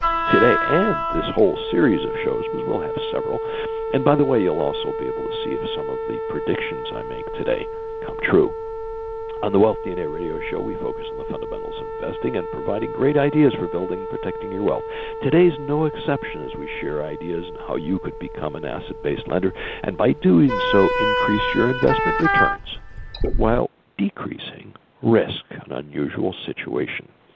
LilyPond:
\new Staff \with { instrumentName = "oboe" } { \time 4/4 \tempo 4 = 85 e'2 a'2~ | a'1~ | a'1~ | a'1~ |
a'1~ | a'1~ | a'1~ | a'4 b'2 a'8 g'8 | }